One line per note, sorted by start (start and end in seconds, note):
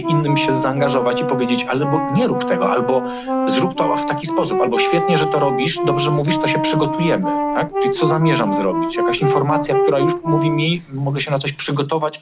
0.00 0.23 E4
0.23 0.73 D#4
0.73 1.72 B3
1.77 2.26 C#4
2.27 3.23 B3
3.23 3.72 C4
3.73 4.22 D4
4.23 4.46 E4
4.46 4.70 F#4
4.70 5.69 G4
5.71 6.20 F4
6.22 7.19 D#4
7.19 7.69 D4
7.70 7.94 G4
7.94 8.17 F4
8.17 8.42 E4
8.42 8.67 D4
8.67 8.92 E4
8.92 9.16 F4
9.18 9.42 G4
9.42 9.67 D4
9.68 9.93 G4
9.94 10.18 F4
10.20 10.70 E4